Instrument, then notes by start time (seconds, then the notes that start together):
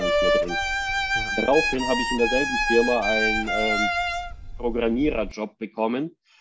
violin
0.00 D5
0.48 G5
1.52 G#5
1.78 A#5
2.18 G#5
3.01 G5
3.46 F5